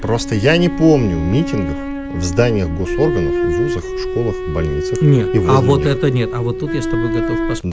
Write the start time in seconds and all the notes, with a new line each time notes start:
0.00 C#4
2.84 F4
3.81 F#4
6.65 E4